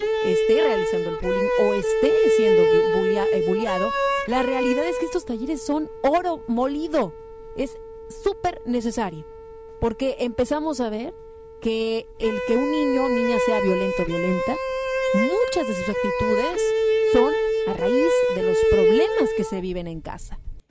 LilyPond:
\new Staff \with { instrumentName = "violin" } { \time 4/4 \tempo 4 = 98 a'2 b'4 a'4~ | a'2 cis''4 b'4~ | b'8 a'2.~ a'8~ | a'1~ |
a'1 | b'2. c''4~ | c''2 b'4 a'4~ | a'4 b'4 a'2 | }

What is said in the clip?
esté realizando el bullying o esté siendo eh, bulliado, la realidad es que estos talleres son oro molido es súper necesario, porque empezamos a ver que el que un niño o niña sea violento o violenta, muchas de sus actitudes son a raíz de los problemas que se viven en casa.